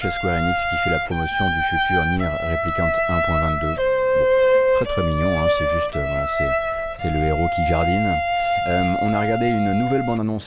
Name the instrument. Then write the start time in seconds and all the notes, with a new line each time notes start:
violin
0.00 F5
1.11 G5
2.19 E5
3.77 C5
4.85 D5
5.92 E5
6.97 F5